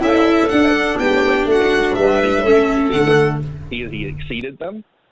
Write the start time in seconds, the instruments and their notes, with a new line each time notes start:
0.00 tuba C#4, viola E4, clarinet A4, violin E5
0.48 viola D4, tuba D4, violin F#5
0.98 tuba B3, clarinet G4, violin G5
1.45 tuba A3, clarinet F#4
1.51 violin F#5
1.94 tuba G3, clarinet B4, violin E5
2.44 tuba A3, viola C#4, clarinet A4
2.91 tuba D3, viola A3, violin F#5